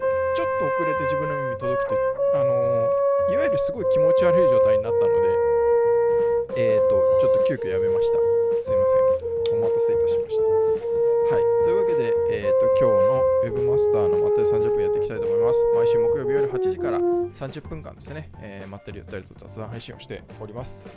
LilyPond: \new Staff \with { instrumentName = "horn" } { \time 4/4 \tempo 4 = 111 c''2. cis''8 c''8 | cis''2. c''4~ | c''4 ais'2. | c''2 ais'2 |
c''4 ais'2 a'4 | ais'2. c''4~ | c''4 gis'2. | ais'2 gis'8 fis'8 f'4 | }